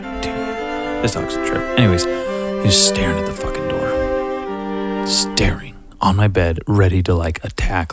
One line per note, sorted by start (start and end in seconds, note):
0.00 0.57 A3
0.00 0.56 C4
0.00 1.13 A4
0.00 1.12 F5
0.57 1.13 B3
0.57 1.14 D4
1.12 2.25 C4
1.12 1.68 E4
1.12 1.65 G4
1.12 2.24 E5
1.65 2.24 F4
1.65 2.76 C5
2.25 3.36 G3
2.25 3.37 G4
2.25 3.36 D5
2.79 3.34 B4
3.36 4.47 C4
3.36 4.47 D#4
3.36 5.59 G4
3.36 4.45 C5
4.45 5.58 G3
4.45 5.58 D4
4.45 5.56 A#4